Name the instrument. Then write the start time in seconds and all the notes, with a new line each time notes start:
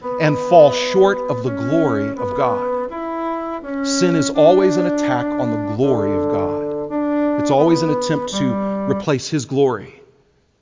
bassoon
0.01 B3
1.44 C#4
2.16 B3
2.89 E4
3.62 C#4
4.33 D4
5.82 D3
6.88 D4
7.56 B3
8.31 G3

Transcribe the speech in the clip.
and fall short of the glory of God. Sin is always an attack on the glory of God. It's always an attempt to replace his glory